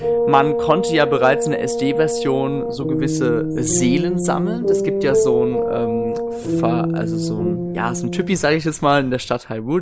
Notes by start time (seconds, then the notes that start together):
0.00 A#3
2.80 D#3
3.68 F3
4.62 G3
5.09 A3
5.51 A#3
6.44 E3
7.38 F3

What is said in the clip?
Man konnte ja bereits in der SD-Version so gewisse Seelen sammeln. Das gibt ja so ein, ähm, also so ein, ja, so ein Typi, sage ich jetzt mal, in der Stadt Hyrule,